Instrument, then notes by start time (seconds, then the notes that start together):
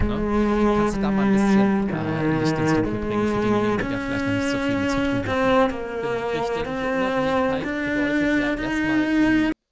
cello
0.00 G#3
0.92 G3
1.91 D#3
2.84 G#3
3.81 C#4
5.26 C4
5.69 A#3
6.65 C4
7.64 D4
8.57 D#4